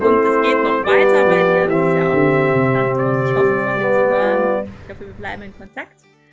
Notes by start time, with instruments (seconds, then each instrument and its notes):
0.00 tuba A3, trombone C4, horn E4, trumpet C5
0.83 tuba G3, trombone B3, horn G4, trumpet D5
1.25 tuba F3
1.66 tuba E3, trombone C4, trumpet E5
2.13 tuba D3
2.53 tuba C3
2.97 trumpet D5
3.35 tuba G3
3.80 trombone B3
4.20 horn F4